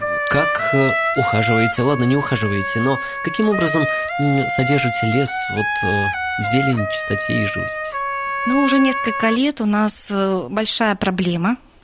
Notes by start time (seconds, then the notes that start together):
0.00 D5
0.58 E5
1.15 F5
1.75 C#5
3.51 D#5
4.08 F5
5.27 F#5
5.56 G#5
6.13 F#5
6.43 F5
6.76 D#5
7.92 C#5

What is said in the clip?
Как э, ухаживаете? Ладно, не ухаживаете, но каким образом содержите лес вот, э, в зелени, чистоте и живости? Ну, уже несколько лет у нас э, большая проблема